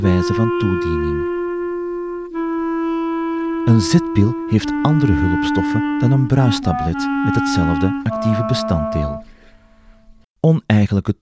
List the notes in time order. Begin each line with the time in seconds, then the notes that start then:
0.00 F4
2.31 E4
4.59 D4
6.31 C#4
6.61 B3
6.90 C#4
8.06 A3